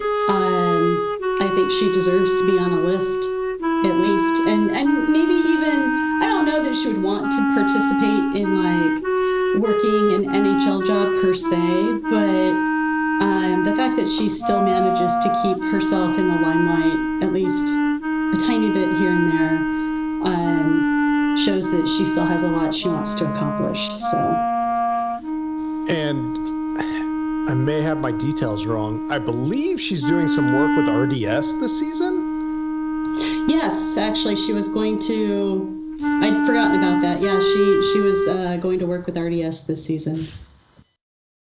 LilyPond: \new Staff \with { instrumentName = "clarinet" } { \time 4/4 \tempo 4 = 50 gis'4 fis'2 e'4 | dis'2 cis'4 dis'8 fis'8 | gis'8 cis'8 fis'8 e'8 dis'2 | ais4 dis'4. d'8 dis'4~ |
dis'4 d'4 dis'4 gis4 | ais4 dis'2.~ | dis'4 d'4 dis'2~ | dis'2 d'4 g'4 | }